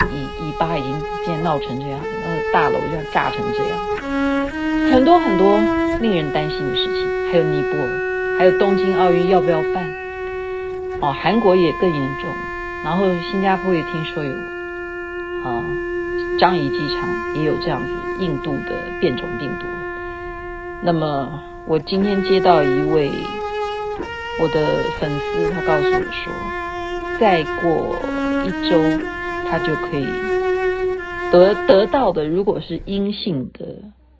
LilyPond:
\new Staff \with { instrumentName = "cello" } { \time 4/4 \tempo 4 = 60 gis'2 a'4 gis'4 | cis'8 dis'8 e'4 fis'2~ | fis'2. f'4~ | f'1~ |
f'1~ | f'2 fis'4 gis'4 | ais'4 gis'8 fis'8 f'2 | cis'8 dis'8 f'4 fis'4 f'4 | }